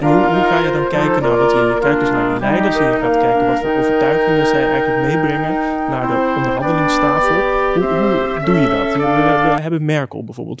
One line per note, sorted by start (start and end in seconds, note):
0.00 0.30 D4
0.00 0.91 F4
0.00 0.91 A#4
0.00 0.62 F5
0.31 0.57 D#4
0.57 0.87 F4
0.57 1.20 C5
0.91 1.21 F3
0.91 1.20 D#4
0.91 1.21 A4
1.20 2.10 A#3
1.20 1.80 F4
1.20 1.80 A#4
1.20 1.80 D5
1.80 2.41 D4
1.80 2.40 F4
1.80 2.41 A#4
2.11 2.40 G#3
2.40 2.70 G3
2.40 3.31 D#4
2.40 2.99 G4
2.40 3.02 D#5
2.73 3.00 D#3
2.99 3.60 A#3
2.99 5.99 A#4
2.99 3.62 F5
3.31 3.61 D4
3.60 5.40 D#3
3.60 5.98 D#4
3.60 7.80 G5
5.41 6.00 D#4
5.98 6.60 C4
5.98 6.58 E4
5.98 6.61 C5
6.58 7.79 B3
6.58 7.18 D4
6.58 7.80 D5
7.21 8.41 G4
7.79 8.39 C4
7.79 8.40 C5
7.79 9.00 E5
8.40 9.01 C#4
8.40 9.58 A4
8.40 8.98 E5
8.98 9.58 D4
8.98 9.58 D5
8.98 9.58 F5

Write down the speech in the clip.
En hoe, hoe ga je dan kijken naar, want je, je kijkt dus naar die leiders en je gaat kijken wat voor overtuigingen zij eigenlijk meebrengen naar de onderhandelingstafel. Hoe, hoe doe je dat? We, we hebben Merkel bijvoorbeeld.